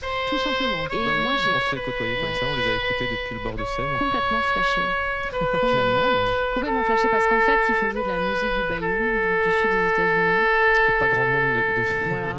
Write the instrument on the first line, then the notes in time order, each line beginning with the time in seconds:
oboe
0.02 C5
0.89 C#5
1.75 B4
3.57 C#5
5.32 B4
6.65 A4
7.94 B4
8.80 A4